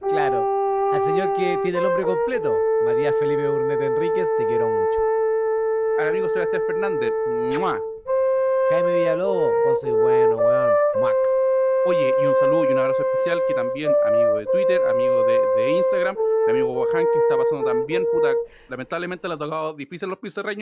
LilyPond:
\new Staff \with { instrumentName = "horn" } { \time 4/4 \tempo 4 = 104 g'2. c''8 ais'8 | a'1~ | a'1~ | a'2 c''2 |
ais'4 a'4 d''4 c''4~ | c''1 | d''4 c''2. | a'4 ais'4. a'8 ais'4 | }